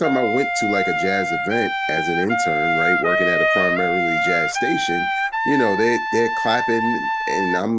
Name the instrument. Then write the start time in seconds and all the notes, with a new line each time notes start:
trumpet
0.03 F5
1.50 G5
2.29 F5
3.04 D#5
3.76 F5
4.54 G5
5.32 A5